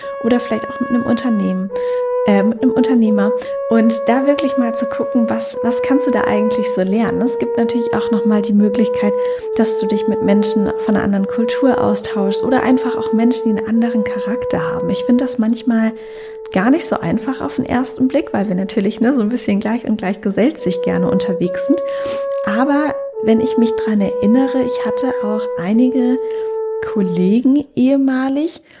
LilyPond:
\new Staff \with { instrumentName = "horn" } { \time 4/4 \tempo 4 = 70 cis''2 b'4 a'8 b'8 | cis''2~ cis''8 b'4. | ais'2 b'4 a'4~ | a'4 b'4 a'2 |
b'2 a'2~ | a'1 | b'4 cis''2 a'4 | b'2 a'2 | }